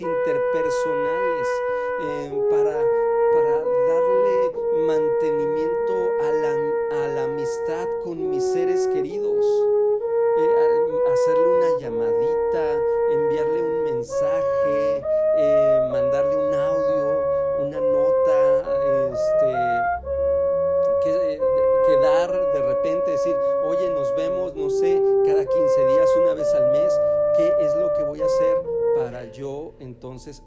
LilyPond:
\new Staff \with { instrumentName = "horn" } { \time 4/4 \tempo 4 = 66 b'2~ b'8 gis'8 ais'4 | b'4 ais'2.~ | ais'4 fis'4 gis'4 ais'4 | b'4 ais'2~ ais'8 cis''8~ |
cis''8 dis''4 cis''2 c''8~ | c''8 cis''8 dis''8 f''8 cis''4. c''8~ | c''8 cis''2~ cis''8 g'4 | c''4 d''2 c''8 ais'8 | }